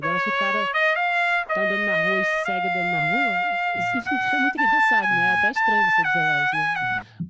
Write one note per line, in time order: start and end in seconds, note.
0.02 0.73 C#5
0.73 0.95 D#5
0.95 1.44 F5
1.48 2.45 D#5
2.45 4.04 F5
4.05 4.54 F#5
4.57 5.02 A5
5.02 5.51 G#5
5.55 6.04 A5
6.04 6.53 F#5
6.53 6.75 G#5
6.75 7.00 F#5